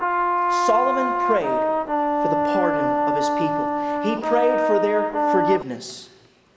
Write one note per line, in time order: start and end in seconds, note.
0.00 1.41 F4
1.41 1.87 D#4
1.87 4.21 D4
4.22 5.12 D#4
5.12 5.59 D4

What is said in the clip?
Solomon prayed for the pardon of his people, he prayed for their forgiveness.